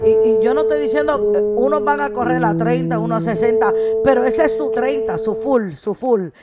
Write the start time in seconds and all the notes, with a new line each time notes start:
0.00 A3
1.13 G#3
2.21 E3
3.32 A3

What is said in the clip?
Y, yo no estoy diciendo, eh, unos van a correr a 30, unos a 60, pero ese es su 30, su full, su full.